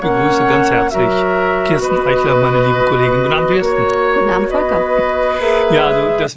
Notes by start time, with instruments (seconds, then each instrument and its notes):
0.00 bassoon A#3, clarinet C#4, oboe C#5, flute F#5
0.90 bassoon F#3, clarinet F#4, oboe A#4, flute E5
1.79 bassoon B3, oboe B4, flute D#5
3.57 bassoon A#3, oboe C#5, flute C#5
4.49 bassoon B3, oboe B4, flute D#5
5.39 bassoon A#3, clarinet G#4, flute E5
5.85 bassoon G#3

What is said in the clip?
begrüße ganz herzlich Kirsten Eichler, meine liebe Kollegin. Guten Abend, Kirsten. Guten Abend, Volker. Ja, also, dass